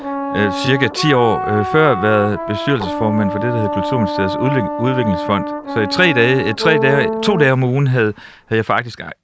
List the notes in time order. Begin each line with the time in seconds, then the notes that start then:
0.00 C#4
0.95 F#4
2.32 E4
2.83 D4
5.63 C#4
6.57 A3